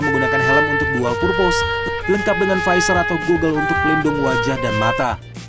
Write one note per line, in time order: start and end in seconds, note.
0.01 1.02 A4
1.02 2.02 A#4
2.02 3.53 G#4
3.54 4.04 G4
4.04 4.55 A#4
4.55 5.06 C5